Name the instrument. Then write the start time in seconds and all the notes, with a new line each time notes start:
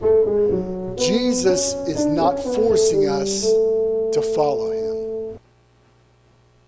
tuba
0.01 A3
0.25 G#3
0.50 F#3
0.97 B3
1.45 C#4
1.95 D4
2.21 C#4
2.44 B3
2.69 A3
2.92 G3
3.41 A3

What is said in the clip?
Jesus is not forcing us to follow him.